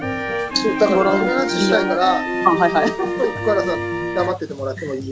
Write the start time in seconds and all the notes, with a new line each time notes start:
0.00 C4 A#4 D5 G5
0.29 A#3
0.50 C4 D#4 C5 G#5
0.76 G5
0.99 D4 F4 F5
1.27 A#4
1.48 D#4 G5
1.75 D4
1.97 C4 D#4 D#5 A5
2.25 F4
2.49 G3 G4 A#5
2.74 A3
2.97 A#3 F4 D5
3.23 D#4
3.39 F4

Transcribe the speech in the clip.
そうだから真面目な話したいからあはいはい。ちょっと福原さん黙っててもらってもいい？